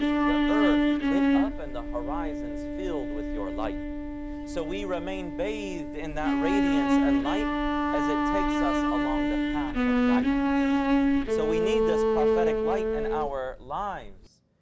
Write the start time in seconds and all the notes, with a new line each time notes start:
0.00 D4
1.00 C#4
1.48 D4
6.23 C#4
7.24 D4
9.75 B3
10.23 C#4
11.27 A3